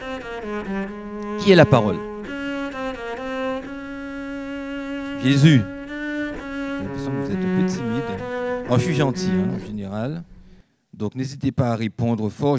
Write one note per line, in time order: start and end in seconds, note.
0.00 0.21 C4
0.21 0.42 A#3
0.42 0.65 G#3
0.65 0.87 G3
0.87 2.24 G#3
2.27 2.72 C#4
2.72 2.94 C4
2.94 3.17 A#3
3.17 3.63 C4
3.65 5.88 C#4
5.88 6.33 D4
6.39 6.85 C#4
6.85 7.30 C#3
7.31 7.75 F#3
7.75 8.18 A#3
8.18 8.64 B3
8.67 9.13 B2
9.14 9.60 F#3